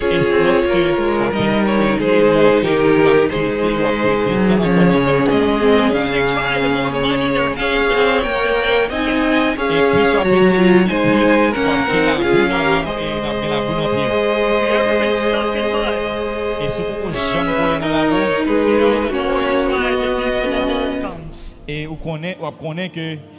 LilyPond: <<
  \new Staff \with { instrumentName = "violin" } { \time 4/4 \tempo 4 = 91 cis''2 dis''8 cis''8 c''4 | ais'4 c''2 cis''4 | dis''4 f''4. cis''4 f''8~ | f''8 g''4 gis''4 f''4 ais''8~ |
ais''8 gis''4 fis''4 f''4 dis''8~ | dis''1~ | dis''2 e''4 dis''8 cis''8 | b'4 cis''4 dis''2 | }
  \new Staff \with { instrumentName = "violin" } { \time 4/4 gis'4 ais'2 gis'4 | g'4 gis'2.~ | gis'2.~ gis'8 cis''8~ | cis''4. dis''4 cis''4.~ |
cis''8 c''4 ais'4 gis'8 ais'8 c''8~ | c''1~ | c''2 cis''8 b'8 ais'4 | gis'4 fis'2. | }
  \new Staff \with { instrumentName = "viola" } { \time 4/4 f'2 dis'2~ | dis'2. cis'4~ | cis'8 c'8 cis'2~ cis'8 gis'8~ | gis'8 ais'4 dis'4 gis'4 fis'8 |
f'8 dis'4 cis'8 dis'8 f'8 g'8 gis'8~ | gis'1~ | gis'2. dis'4~ | dis'4 cis'4 b4 cis'4 | }
  \new Staff \with { instrumentName = "cello" } { \time 4/4 cis'8 c'8 ais8 gis8 g4 gis4 | dis4 gis4. fis8 f8 cis8 | gis4 cis2~ cis8 cis'8 | c'8 ais4 c'4 cis'4 fis8~ |
fis8 gis4 ais8 c'8 cis'4 gis8~ | gis1~ | gis2 cis'4 dis'4 | gis4 ais4 b2 | }
>>